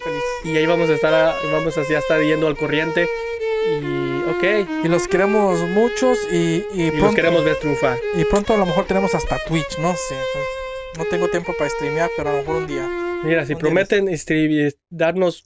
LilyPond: \new Staff \with { instrumentName = "violin" } { \time 4/4 \tempo 4 = 142 b'4 ais'4. c''8 cis''4 | c''2 ais'2 | a'4 f'2 dis'8 f'8 | g'4 gis'2. |
ais'4 c''4 ais'4 gis'4 | cis''8 c''8 ais'4 dis''8 cis''8 c''4~ | c''2 gis'4 ais'4~ | ais'4 gis'8 fis'8 f'2 | }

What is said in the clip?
felices. y ahí vamos a estar, a- vamos a ya estar yendo al corriente. Y ok, Y los queremos muchos y, y, y pronto, los queremos ver triunfar. y pronto a lo mejor tenemos hasta Twitch, no sé. pues, No tengo tiempo para streamear, pero a lo mejor un día. Mira, si prometen darnos